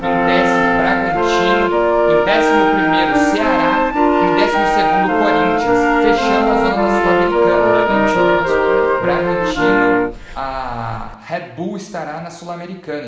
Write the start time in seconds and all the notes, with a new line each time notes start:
0.00 F3 C4 A4 F5
1.13 A3 F4 C5
1.70 A#3 A#4 D5
2.24 D#3 D#4 G5
2.79 D#4
3.10 D4
3.36 C4 C5 A5
3.93 D4 F4 A#4
4.51 D#4 G5
5.07 A3 C5 F5
5.60 A#3 D4 A#4
6.16 A3 C4 C5
6.46 A#4
6.73 G3 F4 A4
7.02 F3
7.30 A#3 A#4 D5
7.58 A3
7.85 G3 D#4 D#5
8.12 F3 F4 D5
8.42 D#3 G4 C5
8.99 F3 F4
9.25 A4
9.40 D#4
9.54 A#2 D4 F4 A#4